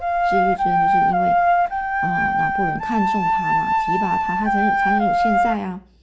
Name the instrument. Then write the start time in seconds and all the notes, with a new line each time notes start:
flute
0.00 F5
0.58 G5
1.12 F5
1.69 G5
2.79 A5
4.45 G5
4.99 F5